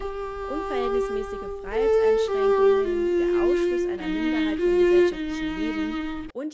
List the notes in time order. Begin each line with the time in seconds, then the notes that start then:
0.00 G4
1.71 A4
2.27 G4
2.84 F4
3.99 D#4
4.58 F4
5.11 D#4